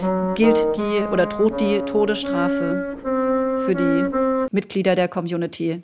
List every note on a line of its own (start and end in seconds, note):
0.00 0.38 F#3
0.41 0.76 D#3
0.76 1.48 G#3
1.48 2.21 C#3
2.21 2.96 C#4
3.03 3.72 C4
3.72 4.10 C#4
4.11 4.48 C4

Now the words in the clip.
gilt die oder droht die Todesstrafe für die Mitglieder der Community.